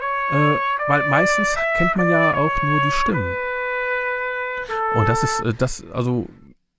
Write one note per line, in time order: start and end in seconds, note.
0.00 0.78 C#5
0.78 1.55 D5
1.55 1.94 E5
1.97 2.33 D5
2.33 3.11 C#5
3.12 4.68 B4
4.69 5.47 A4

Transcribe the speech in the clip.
äh, weil meistens kennt man ja auch nur die Stimmen. Und das ist äh, das, also